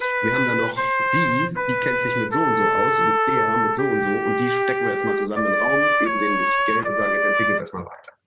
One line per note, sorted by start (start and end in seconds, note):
0.00 0.75 B4
0.76 1.52 C5
1.55 2.31 B4
2.31 3.78 A4
3.78 5.30 G4
5.35 6.05 D5
6.05 6.81 C#5
6.84 7.59 D5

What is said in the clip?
Wir haben da noch die, die kennt sich mit so und so aus und der mit so und so und die stecken wir jetzt mal zusammen in den Raum, geben denen ein bisschen Geld und sagen, jetzt entwickelt das mal weiter.